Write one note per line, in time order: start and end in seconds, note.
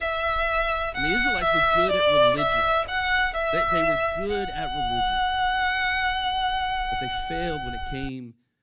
0.00 0.94 E5
0.94 1.41 F#5
1.41 1.88 E5
1.89 2.36 D5
2.37 2.85 E5
2.87 3.33 F#5
3.33 4.28 E5
4.28 8.09 F#5